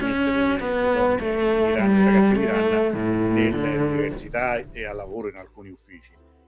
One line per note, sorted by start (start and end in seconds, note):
0.00 0.59 C#4
0.59 1.18 B3
1.20 1.78 A3
1.78 2.35 G3
2.35 2.94 A3
2.94 3.52 A2
3.52 4.11 D3